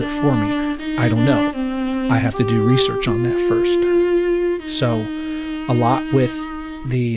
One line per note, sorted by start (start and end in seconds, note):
0.00 0.77 D4
0.79 1.16 D#4
1.16 1.52 D4
1.52 2.29 C4
2.32 3.06 G4
3.06 4.59 F4
4.59 6.90 D#4